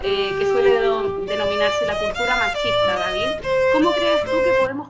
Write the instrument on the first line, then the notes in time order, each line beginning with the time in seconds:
violin
0.02 G4
1.27 D5
1.90 D#5
2.14 F5
2.54 D5
2.96 D#5
3.43 C5
3.82 D5
4.26 C5